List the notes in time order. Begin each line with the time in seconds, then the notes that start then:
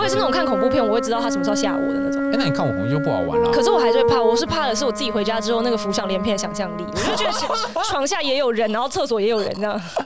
0.00 C4
1.13 C#4
3.31 A#3
4.45 G#3